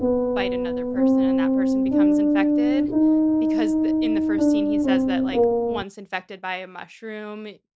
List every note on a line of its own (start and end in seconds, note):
0.00 0.95 B3
0.95 1.90 C4
1.90 2.87 D4
2.91 4.36 D#4
4.38 4.83 D4
4.83 5.32 C4
5.33 5.82 A#3